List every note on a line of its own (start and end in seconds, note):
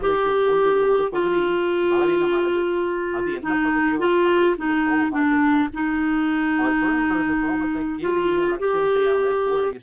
0.01 1.11 G4
1.11 3.40 F4
3.42 3.98 D#4
3.98 4.56 F4
4.57 5.11 D#4
5.11 5.69 D4
5.73 8.01 D#4
8.01 8.58 F4
8.58 9.73 G4